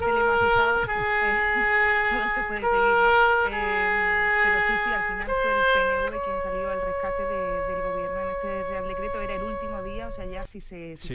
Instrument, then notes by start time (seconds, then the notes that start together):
oboe
0.00 A#4
0.87 G#4
2.62 A#4
3.51 G#4
5.27 C5
6.11 C#5